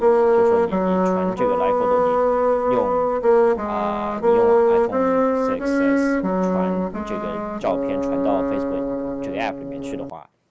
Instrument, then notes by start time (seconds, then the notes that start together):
bassoon
0.00 A#3
0.70 F#3
1.36 B3
3.21 A#3
3.56 G#3
4.21 A#3
4.90 C4
5.58 C#4
6.22 F#3
6.93 G#3
7.61 C#3